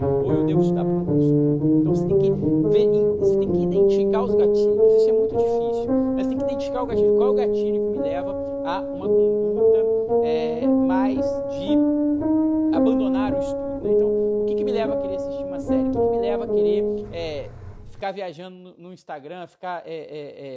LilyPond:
\new Staff \with { instrumentName = "tuba" } { \time 4/4 \tempo 4 = 113 cis8 dis8 f4 d4 dis8 f8 | g8 dis8 gis4 g8 f8 g4 | gis4 a4 ais4 c'4 | cis'4 gis2 cis'4~ |
cis'4 gis4 a4 ais4 | c'4 cis'4 d'4 dis'4 | c'4 cis'4 gis2 | cis'4. c'8 ais4 gis4 | }